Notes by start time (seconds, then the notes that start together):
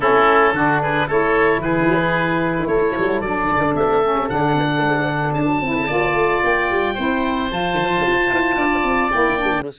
0.00 A3 C#4 E4 A4
0.52 D3 D4 F#4
0.82 G#4 B4
1.07 A3 E4 A4 C#5
1.58 E3 G#4 B4
2.66 A3 A4 C#5
2.97 G3
3.20 F#3 D4 D5
3.51 D3
3.74 A3 E5
4.03 C#4
4.28 D3 D4 F#5
5.33 D4 A5
5.60 C4 E4
5.86 A#3 F4 D5
6.13 A3
6.43 A#3 G5
6.70 G3
6.94 C4 E4 C5
7.49 F3 F4 A5
8.06 F4
8.31 E4
8.56 D4 D5
8.83 C4
9.11 A#3 E4 G5
9.37 D4